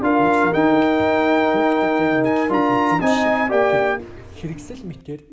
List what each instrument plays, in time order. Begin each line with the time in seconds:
0.00 tuba D4, trombone F4, horn A#4, trumpet F5
0.52 trombone D#4, tuba D#4, trumpet G5
2.24 trumpet G#5
2.49 tuba D4, trombone F4, trumpet A#5
3.00 tuba C4, trombone D#4, horn D#5, trumpet G#5
3.49 tuba A#3, trombone G4, horn D5, trumpet G5